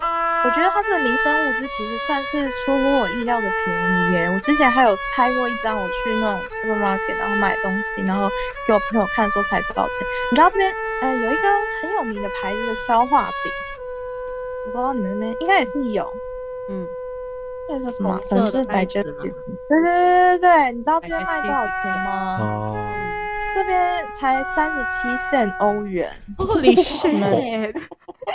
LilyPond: \new Staff \with { instrumentName = "oboe" } { \time 4/4 \tempo 4 = 74 e'4 a'4 cis''4 b'4 | a'4. d''8 cis''4 b'4 | a'2 b'8 cis''8 d''4 | b'4 a'2 b'4 |
cis''4 b'2.~ | b'1~ | b'2 fis'2 | gis'2 fis'2 | }